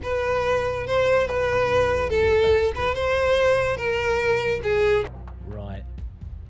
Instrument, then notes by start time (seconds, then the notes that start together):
violin
0.02 B4
0.86 C5
1.27 B4
2.09 A4
2.75 B4
2.94 C5
3.76 A#4
4.63 G#4